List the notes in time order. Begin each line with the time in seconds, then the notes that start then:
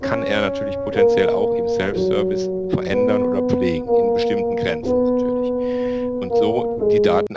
0.01 C#4
0.94 A#3
1.94 F#3
2.91 B3
3.86 A#3
4.86 B3
6.29 A#3
6.79 G#3